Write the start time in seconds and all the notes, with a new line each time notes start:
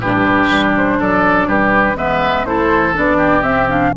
0.00 G2 D4 G4 B4
0.50 G3
0.76 C5
0.99 F#3 A4 D5
1.47 G3 G4 B4
1.95 G#3 B3 B4 E5
2.44 A3 E4 A4 C5
2.94 B3 D4 D5
3.17 G4
3.42 C4 E5
3.69 D4 F5